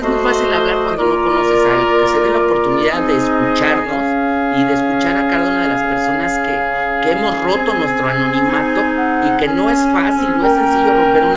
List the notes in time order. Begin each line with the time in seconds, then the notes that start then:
0.00 A3 F#4 C5 D#5
0.97 A#3 F4 A#4 D5
2.88 C4 D#4 G#4 D#5
3.83 C#4 F5
5.81 C#3
7.48 C4 G#5
8.46 D#4
8.95 F#5
9.43 C#4 G#5
10.15 C4
10.40 A#3 A#4 G5